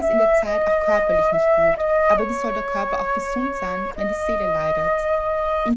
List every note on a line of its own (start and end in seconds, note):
0.00 0.44 E5
0.45 1.32 D#5
1.32 1.76 E5
1.76 2.17 D#5
2.17 3.93 C#5
3.95 5.72 D#5